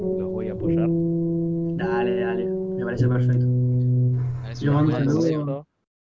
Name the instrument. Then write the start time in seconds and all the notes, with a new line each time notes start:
tuba
0.00 F#3
0.63 E3
1.78 F#3
2.98 B2